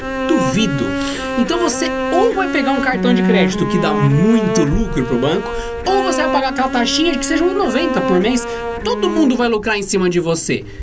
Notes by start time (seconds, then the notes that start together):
0.00 C4
0.55 C#4
1.17 C4
1.47 A#3
1.72 C4
2.34 C#4
2.92 F#3
3.52 G#3
4.10 A3
4.67 A#3
5.86 C4
6.43 C#4
7.64 C4
8.22 A#3
8.81 G#3